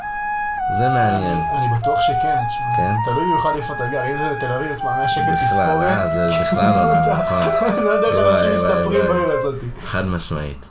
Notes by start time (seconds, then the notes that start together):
0.00 G#5
0.58 F#5
1.18 G#5
1.81 F5
2.08 F#5
2.38 G#5
2.96 A#5
3.59 G#5
4.78 G5
5.96 E5
6.54 F5
7.14 E5
7.70 D5
8.91 C5